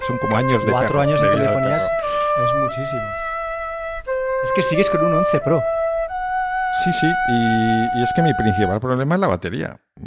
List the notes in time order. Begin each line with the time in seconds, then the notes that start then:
0.00 C5
1.02 D5
1.35 E5
2.02 D5
2.68 E5
4.06 C5
4.73 D5
5.41 E5
6.07 F#5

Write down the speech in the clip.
Son como años de 4 años en telefonías es muchísimo. Es que sigues con un 11 Pro. Sí, sí, y, es que mi principal problema es la batería.